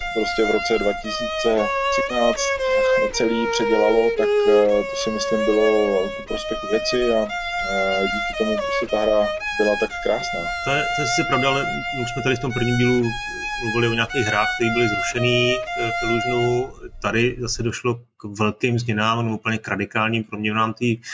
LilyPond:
\new Staff \with { instrumentName = "violin" } { \time 4/4 \tempo 4 = 115 f''2 dis''4 cis''4 | dis''8 cis''8 c''4 ais'2 | gis'4 cis''2. | dis''2 f''2 |
dis''8 cis''8 dis''4 gis''4 f''4~ | f''1 | fis''4 gis''2 fis''4 | f''4 dis''4 f''2 | }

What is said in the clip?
prostě v roce 2013 celý předělalo, tak to si myslím bylo ku prospěchu věci a díky tomu prostě ta hra byla tak krásná. To je, to je sice pravda, ale už jsme tady v tom prvním dílu mluvili o nějakých hrách, které byly zrušený v, v Illusionu. Tady zase došlo k velkým změnám, nebo úplně k radikálním proměnám té